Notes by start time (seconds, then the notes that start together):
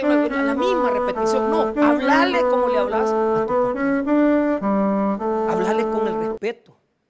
0.02 D4
0.29 C#4
0.56 B3
1.14 A3
1.75 D4
2.00 C#4
2.31 B3
2.90 A3
3.46 B3
3.74 C#4
4.05 D4
4.60 G3
5.18 A3